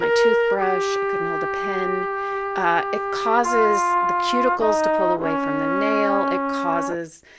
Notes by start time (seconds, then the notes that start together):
0.00 A#4
0.58 G4
3.44 F4
4.61 D#4
5.22 C#4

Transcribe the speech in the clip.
my toothbrush, I couldn't hold a pen. Uh, it causes the cuticles to pull away from the nail. It causes